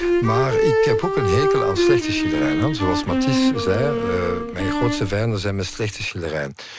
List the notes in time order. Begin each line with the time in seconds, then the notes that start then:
0.00 F4
0.23 G4
0.49 A4
1.01 G4
1.76 F4
2.00 D#4
2.79 D4
3.08 C4
3.53 A#3
4.58 D4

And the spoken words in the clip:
Maar ik heb ook een hekel aan slechte schilderijen. Zoals Matisse zei, uh, mijn grootste vijanden zijn mijn slechte schilderijen.